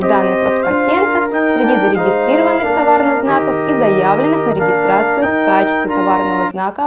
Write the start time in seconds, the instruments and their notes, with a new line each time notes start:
0.00 tuba C4, trombone G4, horn C5, trumpet D#5
0.62 tuba D4, trombone F4, trumpet F5
0.96 horn A#4
1.30 trombone D#4, tuba D#4, trumpet G5
1.62 trombone D4
1.94 tuba G#3, trombone D#4, horn C5, trumpet F5
2.61 tuba A#3, trombone D4, horn A#4
3.24 tuba D#3, trombone G4, trumpet D#5
4.58 tuba A#3, trombone D4, trumpet F5
5.21 trombone D#4, tuba D#4, trumpet G5
5.87 tuba D4, trombone F4, trumpet A#5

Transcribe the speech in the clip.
данных Роспатента среди зарегистрированных товарных знаков и заявленных на регистрацию в качестве товарного знака